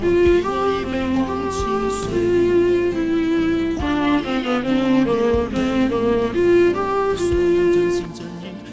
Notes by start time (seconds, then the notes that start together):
0.02 F4
0.42 G4
0.83 C4
1.27 G4
2.11 F4
2.94 E4
3.80 D4
4.23 C4
4.44 B3
4.63 C4
5.05 A#3
5.52 C4
5.90 A#3
6.34 F4
6.74 G4
7.17 F4